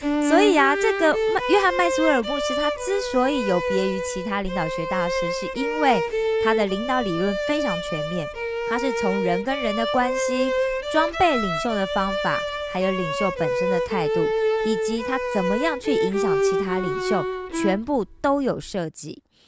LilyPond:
\new Staff \with { instrumentName = "violin" } { \time 4/4 \tempo 4 = 108 d'4 g'4 a'8 b'8 c''4 | d''4 b'2. | c''2 ais'4 a'4 | d''2. ais'4~ |
ais'4 d''4 c''4. d''8 | e''4 d''2 cis''4 | b'4 a'2 b'4~ | b'8 a'8 g'4 fis'4. e'8 | }